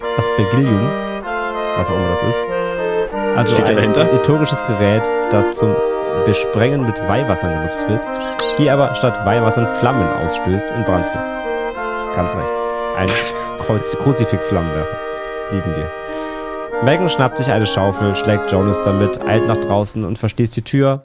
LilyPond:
<<
  \new Staff \with { instrumentName = "clarinet" } { \time 4/4 \tempo 4 = 97 d''4 dis''4 f''8 dis''8 d''4 | c''4 ais'4 dis''4 f''4~ | f''4 dis''2 g''4~ | g''2 f''2~ |
f''4 g''2 f''8 dis''8 | d''4. dis''2~ dis''8~ | dis''2. f''4 | g''4 f''4 dis''4 cis''4 | }
  \new Staff \with { instrumentName = "viola" } { \time 4/4 ais'2 c''4. ais'8~ | ais'8 a'8 ais'8 a'8 g'4 c''4 | ais'8 f'8 g'2 ais'4~ | ais'4 c''2 ais'4~ |
ais'2 c''2 | ais'1~ | ais'1~ | ais'4 gis'4. fis'8 f'4 | }
  \new Staff \with { instrumentName = "trombone" } { \time 4/4 f'4 g'4 f'2~ | f'8 dis'8 d'4 dis'2 | d'4 ais2 dis'4~ | dis'2. d'8 dis'8 |
f'8 d'8 dis'2 f'4~ | f'2 g'2~ | g'2. d'4 | dis'8 cis'4. c'4 gis4 | }
  \new Staff \with { instrumentName = "bassoon" } { \time 4/4 ais4 g4 a4 ais4 | f4 g4 c'8 ais8 gis4 | ais4 dis2 dis'4~ | dis'8 d'8 c'8 ais8 gis4 ais8 c'8 |
d'8 ais8 dis'8 d'8 c'8 ais8 a4 | ais4 ais,4 dis2~ | dis2 dis'4 ais4 | dis4 gis4 gis,4 cis4 | }
>>